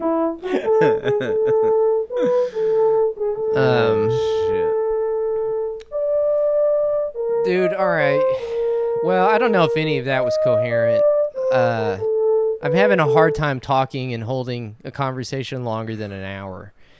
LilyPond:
\new Staff \with { instrumentName = "horn" } { \time 4/4 \tempo 4 = 143 e'4 fis'8 a'4 gis'8 a'4~ | a'4 b'4 a'4. gis'8 | a'1~ | a'2 d''2~ |
d''4 ais'4 dis''8 d''8 c''4 | ais'1 | dis''4. d''4. c''4 | ais'8 a'4. b'4 a'4 | }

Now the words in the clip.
Um, shit. Dude all right. Well i don't know if any of that was coherent. Uh i'm having a hard time talking and holding a conversation longer than an hour